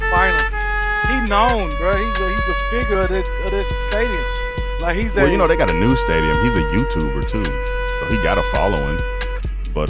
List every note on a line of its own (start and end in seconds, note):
0.00 0.50 A4
0.51 1.29 G#4
1.29 1.55 C5
1.57 3.12 C#5
3.12 5.21 B4
5.23 7.30 A#4
7.30 9.39 B4